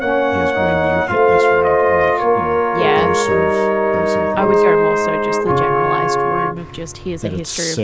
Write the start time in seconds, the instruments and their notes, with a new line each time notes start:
0.00 tuba A#3, trombone C#4, horn C#5, trumpet F#5
0.54 trombone D#4
1.08 tuba A3, trombone F4, horn C5, trumpet F5
1.63 trumpet D#5
2.18 tuba A#3, horn A#4, trumpet C#5
2.77 tuba G#3
3.26 tuba G3, trombone D#4
4.37 tuba G#3, horn G#4, trumpet C5
5.46 tuba C#3, trombone F4, trumpet C#5